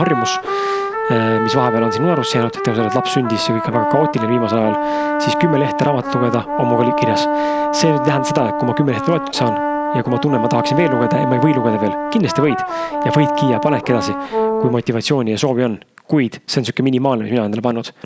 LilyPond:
\new Staff \with { instrumentName = "trombone" } { \time 4/4 \tempo 4 = 130 fis'4 g'4 a'2~ | a'4. g'8 fis'4 e'4 | d'4 e'4 d'2~ | d'4 cis'4 d'2~ |
d'2.~ d'16 cis'8.~ | cis'16 d'4. cis'8 d'4.~ d'16~ | d'2~ d'8 e'8 fis'8 e'8 | d'2 cis'4 a4 | }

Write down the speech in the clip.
harjumus. Äh, mis vahepeal on siin unarusse jäänud, tänu sellele, et laps sündis ja kõik on väga kaootiline viimasel ajal, siis kümme lehte raamatut lugeda on ka kirjas. see nüüd ei tähenda seda, et kui ma kümme lehte loetud saan ja kui ma tunnen, ma tahaksin veel lugeda ja ma ei või lugeda veel, kindlasti võid ja võidki ja panedki edasi, kui motivatsiooni ja soovi on kuid see on sihuke minimaalne, mis mina endale pannud.